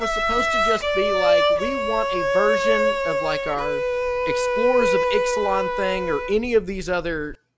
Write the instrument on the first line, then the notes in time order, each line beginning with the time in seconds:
violin
0.00 E5
0.81 D5
1.58 C#5
3.57 B4